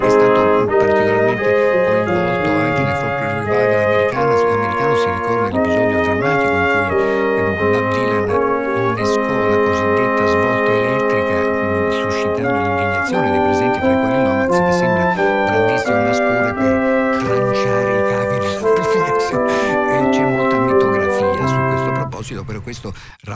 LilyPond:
<<
  \new Staff \with { instrumentName = "trumpet" } { \time 4/4 \tempo 4 = 87 gis'4 dis''2 f''4~ | f''4 dis''4 cis''2 | dis''4 f''4 dis''2 | cis''4 dis''2.~ |
dis''2 f''4 g''4~ | g''4 a''4 g''4 f''4 | e''4 d''2 c''4 | d''4 e''4 d''8. c''4~ c''16 | }
  \new Staff \with { instrumentName = "horn" } { \time 4/4 dis'4 ais'4 c''4 cis''4~ | cis''4 c''4 ais'2 | gis'2 ais'4 gis'4~ | gis'8 g'8 gis'2.~ |
gis'2. g'4 | c''2 b'8 cis''8 d''4 | c''4 b'2 a'4 | g'1 | }
  \new Staff \with { instrumentName = "trombone" } { \time 4/4 c'4 dis'4 gis'2~ | gis'2 f'2 | dis'4 cis'2 c'4 | cis'4 c'2.~ |
c'2 cis'4 d'4 | e'4 f'8 e'8 d'4 g'4~ | g'2. e'8 f'8 | e'8 d'4 c'4 b8 e'4 | }
  \new Staff \with { instrumentName = "tuba" } { \time 4/4 gis4 g4 gis8 fis8 f8 dis8 | cis4 gis4 ais2 | c'4 cis'4 g4 gis4 | ais4 gis2.~ |
gis2 cis'4 b4 | c'4 f4 g8 a8 b4 | c'4 g2 a4 | b4 c'4 g4 c4 | }
>>